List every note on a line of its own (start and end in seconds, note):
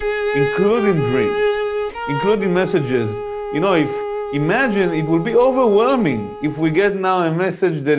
0.00 0.70 G#4
0.74 0.95 G4
0.95 1.90 G#4
1.93 2.38 A#4
2.38 6.90 G#4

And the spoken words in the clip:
including dreams, including messages you know, if imagine it will be overwhelming if we get now a message that